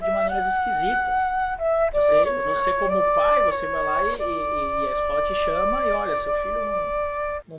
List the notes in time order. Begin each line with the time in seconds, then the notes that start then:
0.00 E5
0.28 F#5
1.58 E5
1.93 D5
2.24 C#5
2.89 D5
3.51 C#5
4.18 D5